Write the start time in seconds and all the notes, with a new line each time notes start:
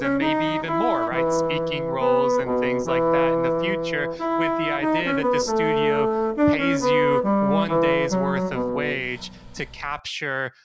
0.00 C#4
0.20 D#4
0.67 E4
1.10 E3
1.98 B3
2.44 B2
2.84 E3
4.18 E4
4.81 D#4
5.04 C#4
5.21 B3
5.46 A3
6.36 D4
6.57 C#4
6.79 B3
7.23 G3
7.67 E3
8.09 F#3
8.52 B2